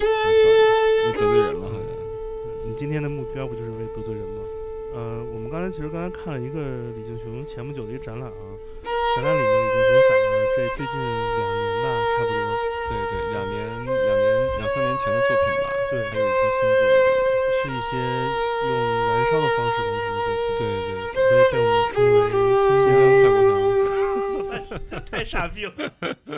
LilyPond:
\new Staff \with { instrumentName = "violin" } { \time 4/4 \tempo 4 = 78 a'4. gis'8 a'2~ | a'1~ | a'2.~ a'8 ais'8 | c''2 ais'2~ |
ais'2 c''4 cis''4~ | cis''4 c''2 ais'4~ | ais'2.~ ais'8 c''8 | ais'8 gis'8 g'2. | }